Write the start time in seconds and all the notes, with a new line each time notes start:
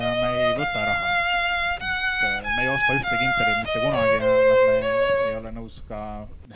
0.00 D#5
0.58 F5
1.80 F#5
2.43 G#5
3.03 F5
3.64 D#5
3.93 C#5
4.20 C5
4.81 C#5